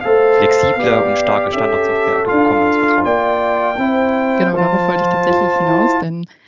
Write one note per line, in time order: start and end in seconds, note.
0.00 0.75 A3
0.00 0.77 A4
0.00 0.79 C5
0.00 1.50 F5
0.75 1.50 B3
0.75 2.25 G4
0.75 1.54 D5
1.51 2.28 C#4
1.51 3.02 A4
1.51 2.26 E5
2.25 3.04 D4
2.25 3.75 F4
2.25 3.03 F5
3.02 3.77 A#3
3.02 3.77 D5
3.02 4.54 G5
3.77 4.51 C4
3.77 4.53 E4
3.77 6.03 C5
4.51 5.26 F3
4.51 6.03 F4
4.51 6.03 A5
5.29 5.66 F4
5.66 6.03 E4